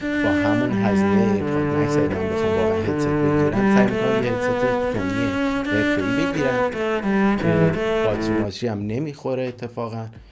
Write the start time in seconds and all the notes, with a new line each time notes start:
0.00 D4
0.69 G3
1.40 D3
2.13 A3
2.86 D3
3.53 G3
3.89 A3
4.23 B3
4.97 C#4
5.65 D4
5.99 C#4
6.37 B3
6.73 A3
7.03 G3
7.42 E3
7.74 A3
8.13 A2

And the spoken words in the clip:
با همون هزینه ایرپاد مکس اگه من بخوام واقعا هدست بگیرم سعی می‌کنم یه هدست سونی حرفه‌ای بگیرم که باتری ماتری هم نمی‌خوره اتفاقا.